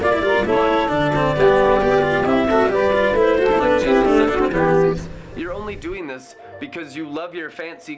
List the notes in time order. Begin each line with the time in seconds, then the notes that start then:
0.00 A#3 F4 D5
0.13 E4
0.21 G3 F4 A#4
0.45 A3 E4 A4 C#5
0.88 D3 D4 D5
1.15 C4
1.36 G3 B3 G4
1.80 B3 G4
2.02 F4
2.25 C4 E4 E5
2.47 F#4 A4
2.68 G3 G4 B4 D5
2.92 F4
3.12 A3 E4
3.19 C5
3.38 F#4 A4
3.51 E4
3.59 B3 D4 B4
3.83 C4 E4 G4
4.04 A3 D4 A4
4.28 D4 F#4
4.39 C4
4.51 E3 B3 G4